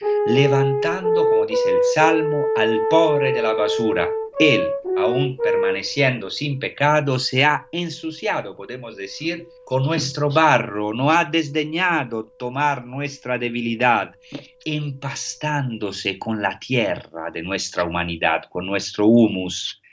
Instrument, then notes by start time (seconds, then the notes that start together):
horn
0.01 G#4
1.01 A4
1.50 B4
1.98 A4
4.33 C#5
4.84 F#4
5.38 A#4
5.82 B4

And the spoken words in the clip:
levantando, como dice el Salmo, al pobre de la basura. Él aún permaneciendo sin pecado, se ha ensuciado, podemos decir, con nuestro barro, no ha desdeñado tomar nuestra debilidad, empastándose con la tierra de nuestra humanidad, con nuestro humus.